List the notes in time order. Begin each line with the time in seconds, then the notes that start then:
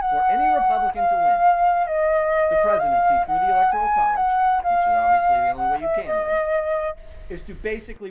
0.00 F#5
0.94 F5
1.86 D#5
2.79 F5
3.26 F#5
3.71 G#5
4.16 F#5
4.63 F5
5.55 F#5
5.80 E5
6.04 D#5